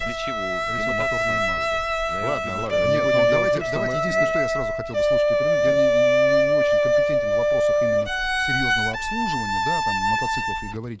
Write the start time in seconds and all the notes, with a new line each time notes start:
0.00 E5
2.69 D5
3.60 E5
4.93 D5
8.05 F#5
8.93 A5